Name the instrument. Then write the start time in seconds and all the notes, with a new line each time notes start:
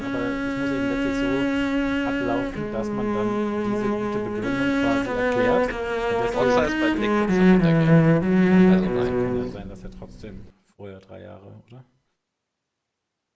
cello
0.00 C#4
2.54 G#3
4.43 C#4
5.05 B3
5.70 A#3
6.32 B3
6.65 D#4
6.97 G#3
7.28 F#3
7.60 E3
8.21 F#3
8.85 B2